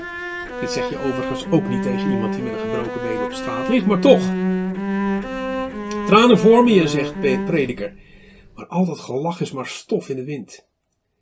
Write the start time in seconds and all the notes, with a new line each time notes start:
0.00 F4
0.49 B3
0.93 C4
1.45 G3
2.39 A3
2.85 B3
3.31 C4
3.79 F#3
4.77 G3
5.23 C4
5.72 G#3
6.19 A3
6.65 D3
7.13 G3